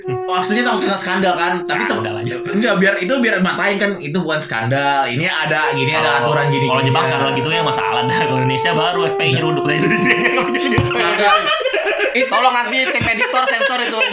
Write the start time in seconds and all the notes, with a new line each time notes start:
0.00 F#4
0.94 F4
5.61 A#4
7.48 A4
8.89 G4
9.35 F4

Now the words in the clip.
Maksudnya takut kena skandal kan? Tapi tuh Skandal aja. enggak biar itu biar matain kan itu bukan skandal. Ini ada gini ada Kalau- aturan gini Kalau Jepang skandal gitu ya masalah dah. Kalau Indonesia baru FPI nyeruduk dari Tolong nanti tim editor sensor itu.